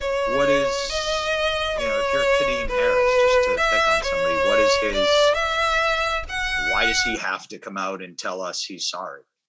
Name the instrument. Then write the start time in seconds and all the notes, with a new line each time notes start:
violin
0.00 C#5
0.89 D#5
1.78 C#5
2.68 B4
3.57 E5
4.03 C#5
4.93 D5
5.34 E5
6.28 F#5